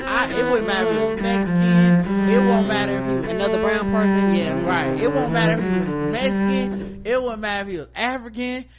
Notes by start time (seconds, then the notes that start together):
0.00 C4
0.31 B3
0.58 A3
1.20 G3
1.45 F3
2.06 G3
2.64 C3
3.26 A3
3.80 G3
4.40 C3
4.99 D3
5.28 E3
5.59 F#3
5.86 D3
6.20 G3